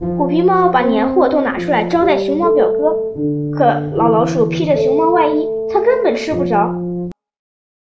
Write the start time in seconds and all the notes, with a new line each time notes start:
0.00 F3
0.78 C4
1.56 F3
2.00 G3
2.42 A3
3.15 D3
3.96 E3
4.73 A3
6.32 F3